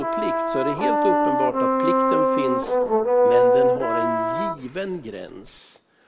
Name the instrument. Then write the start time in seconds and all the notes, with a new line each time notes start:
trombone
0.00 E4
0.80 D4
1.52 C4
2.67 B3
2.86 A3
3.03 B3
3.80 E4